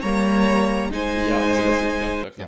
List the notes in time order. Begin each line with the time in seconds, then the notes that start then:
0.00 G3 A#3 C#5 A#5
0.90 G#3 D#4 C5 G#5